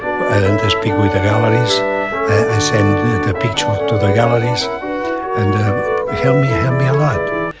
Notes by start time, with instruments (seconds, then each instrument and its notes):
0.00 tuba B3, trombone D4, horn F#4, trumpet D5
0.42 tuba C#4, trombone E4, horn A4, trumpet E5
0.85 tuba D4, trombone D4, trumpet F#5
1.05 tuba C#4
1.27 tuba B3, horn B4
1.46 tuba A3
1.66 tuba G3, trumpet E5
2.09 tuba A3, trombone C#4, horn A4
2.28 trumpet D5
2.48 tuba D3, trombone F#4
2.89 tuba D4
3.34 tuba C#4, trombone E4, trumpet E5
3.53 tuba B3, trombone D4, horn D5, trumpet F#5
3.76 tuba A3, trombone C#4
3.97 tuba G#3, trombone B3
4.17 tuba A#3, trombone C#4, horn C#5
4.39 tuba B3, trombone D4, horn B4
4.59 tuba C#4, trombone E4, horn A#4
4.80 tuba D4, trombone F#4, horn B4
5.02 tuba E4
5.21 tuba F#4, horn A#4, trumpet C#5
5.63 tuba B3, horn B4, trumpet D5
5.84 tuba A3
6.06 tuba G#3, trombone B3, trumpet E5
6.25 tuba F#3
6.46 tuba E3, trombone E4, horn A4
6.66 horn G#4, trumpet D5
6.87 tuba A3, horn A4, trumpet C#5
7.09 tuba G#3, horn B4, trumpet D5
7.30 tuba E3, horn G#4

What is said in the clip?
and I speak with the galleries. I, I send the picture to the galleries, and uh, help me help me a lot.